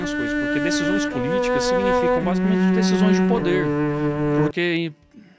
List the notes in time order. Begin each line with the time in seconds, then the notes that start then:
0.00 D4
1.11 B3
2.21 F#3
3.39 D3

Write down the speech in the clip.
as coisas, porque decisões políticas significam basicamente decisões de poder. Porque